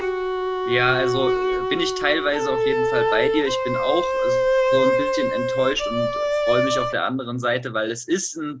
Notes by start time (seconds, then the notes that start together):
0.00 F#4
2.33 A4
3.45 C5
5.78 D5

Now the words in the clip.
Ja, also äh, bin ich teilweise auf jeden Fall bei dir. Ich bin auch so ein bisschen enttäuscht und freue mich auf der anderen Seite, weil es ist ein